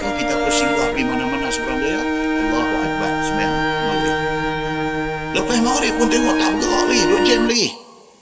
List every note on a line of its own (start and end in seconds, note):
0.00 0.94 A#3
0.00 0.94 D4
0.00 7.51 A#4
0.00 0.95 F5
0.94 6.56 D#4
0.94 2.83 D#4
0.94 6.09 G5
2.83 5.64 D#3
5.65 6.57 D#4
6.09 6.55 G#5
6.55 7.51 D4
6.55 7.51 F4
6.55 7.49 A#5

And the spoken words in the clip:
Kita pun singgah pergi mana-mana seberang jaya. Allahu Akbar. Semayang maghrib. Lepas maghrib pun tengok tak bergerak lagi. Duduk jam lagi.